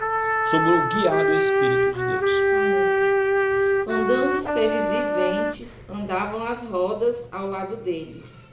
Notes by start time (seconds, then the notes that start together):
0.00 A4
1.11 G4
1.95 F#4
2.21 G4
3.88 F#4
4.46 D4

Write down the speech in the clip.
sobre o guiado Espírito de Deus. Amém. Andando os seres viventes, andavam as rodas ao lado deles.